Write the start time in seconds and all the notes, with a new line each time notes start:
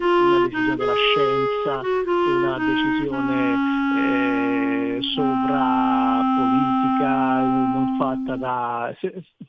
0.00 F4
0.50 D#4
0.77 G#4
1.80 F#4
2.04 F4
2.54 D#4
3.09 C#4
5.12 C4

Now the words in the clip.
una decisione della scienza una decisione eh, sovrapolitica non fatta da...